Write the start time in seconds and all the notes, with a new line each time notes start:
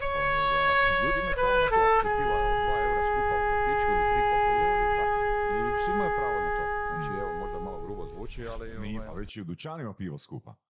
0.00 C#5
1.36 B4
1.71 A4
2.03 G#4